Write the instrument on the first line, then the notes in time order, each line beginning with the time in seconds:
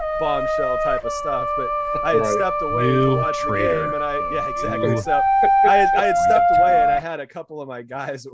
flute
0.00 D#5
1.02 D5
5.03 G5
6.00 F5